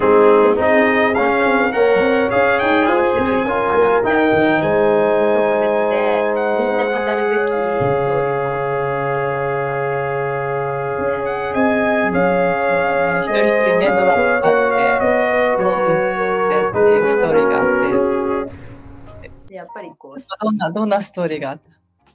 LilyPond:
<<
  \new Staff \with { instrumentName = "trumpet" } { \time 4/4 \tempo 4 = 104 gis'4 dis''4 f''4 fis''4 | f''8 g''8 gis''2 g''4 | gis''2. fis''4~ | fis''4 f''2.~ |
f''2.~ f''8 fis''8 | gis''4 f''2 dis''4 | f''4 fis''8 f''8 dis''4 cis''4~ | cis''4 b'4 ais'4 gis'4 | }
  \new Staff \with { instrumentName = "horn" } { \time 4/4 dis'4 gis'2 cis''4~ | cis''4 c''4 ais'2 | c''1~ | c''8. cis''2.~ cis''16~ |
cis''1 | dis''4 cis''2 c''4 | cis''2~ cis''8 b'4. | ais'4 gis'4 fis'2 | }
  \new Staff \with { instrumentName = "trombone" } { \time 4/4 c'4 dis'4 cis'4 ais'4 | gis'2 f'4 dis'4~ | dis'1 | gis'1~ |
gis'1~ | gis'1~ | gis'4 fis'2.~ | fis'4 dis'8 cis'16 b16 cis'2 | }
  \new Staff \with { instrumentName = "tuba" } { \time 4/4 gis4 c'4 cis'8 c'8 ais8 c'8 | cis'8 dis'8 f'8 c'8 cis'8 ais8 dis'8 dis8 | gis1~ | gis4. cis2~ cis8~ |
cis2. cis'4 | c'4 cis'2 gis4 | cis'8 b8 ais4 b4 fis4~ | fis4 gis4 ais8 b8 cis'4 | }
>>